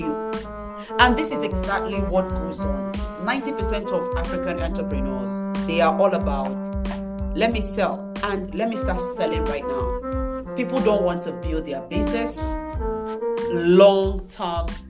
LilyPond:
\new Staff \with { instrumentName = "bassoon" } { \time 4/4 \tempo 4 = 141 a4 gis4 a4 d8 fis8 | a8 g8 fis4 g4 gis4 | a4 b4 c'4 g4~ | g1~ |
g1~ | g8 c'8 b8 a4 b4 c'8~ | c'8 f2.~ f8 | d'4 dis'4 a4 ais4 | }